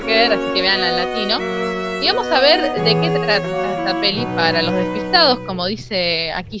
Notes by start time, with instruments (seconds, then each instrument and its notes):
0.00 double bass A#3, clarinet C#4, violin F#4 C#5
0.70 double bass B3, clarinet B3, violin D#5
1.36 clarinet F#3, double bass A#3, violin E5
2.07 clarinet B3, double bass B3, violin D#5
2.44 violin D#4
2.74 double bass E3, violin G#4 C#5
3.43 double bass F#3, clarinet A#3, violin F#4
3.77 violin E4
4.13 double bass B2, clarinet F#3, violin D#4 B4